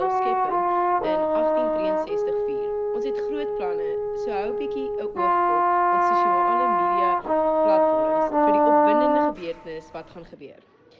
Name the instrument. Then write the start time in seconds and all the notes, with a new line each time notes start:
trombone
0.00 F#4
0.49 F4
1.03 D#4
2.06 G#4
5.15 F4
7.27 D#4
8.30 D4